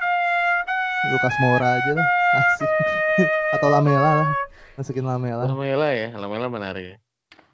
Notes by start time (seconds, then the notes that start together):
0.00 F5
0.66 F#5
1.29 G#5
1.61 F#5
1.96 F5
2.60 D#5
3.85 C#5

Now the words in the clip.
Lukas Moura aja lah asik. Atau Lamela lah. Masukin Lamela. Lamela ya, Lamela menarik ya.